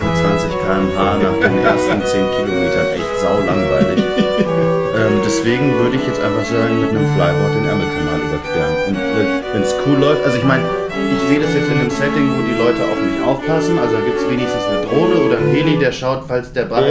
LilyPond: <<
  \new Staff \with { instrumentName = "violin" } { \time 4/4 \tempo 4 = 121 e''4 cis''2 b'4 | dis''4 fis''4 e''2 | d''4 cis''2 b'4 | e''2 fis''2~ |
fis''4 g''4 fis''4 d''4~ | d''2 e''4 fis''4 | e''2. a'4~ | a'4 d''4 cis''4 b'4 | }
  \new Staff \with { instrumentName = "horn" } { \time 4/4 b'2 ais'4 fis'4 | b'4 cis''4 b'4 cis''4 | b'2 ais'4 fis'4 | b'4 a'2.~ |
a'4 b'4 cis''4 b'4~ | b'2 a'2~ | a'2~ a'8 g'8 fis'4~ | fis'4. gis'8 a'4. gis'8 | }
  \new Staff \with { instrumentName = "viola" } { \time 4/4 gis'4 fis'4. e'8 dis'4 | fis'2 gis'4 fis'4~ | fis'4 g'4 fis'8 e'8 d'4~ | d'4 cis'4 d'2~ |
d'2 cis'4 fis'4~ | fis'4 g'4 cis'4 d'4 | cis'4 e'2 d'4~ | d'2 e'4 f'8 e'16 d'16 | }
  \new Staff \with { instrumentName = "double bass" } { \time 4/4 e4 fis4 fis,4 b,4 | b4 ais4 gis4 ais4 | b4 e4 fis4 b8 a8 | gis4 a4 d2 |
d'4 b4 ais4 b4~ | b4 e8 fis8 g8 fis8 e8 d8 | a2 cis'4 d'4~ | d'8 cis'8 b4 a4 d8 e8 | }
>>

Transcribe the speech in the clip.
mit 20 km/h nach den ersten 10 Kilometern echt sau langweilig. ähm, deswegen würde ich jetzt einfach sagen, mit einem Flyboard den Ärmelkanal überqueren. Und wenn es cool läuft, also ich meine, ich sehe das jetzt in einem Setting, wo die Leute auf mich aufpassen. Also dann gibt es wenigstens eine Drohne oder einen Heli, der schaut, falls der Ball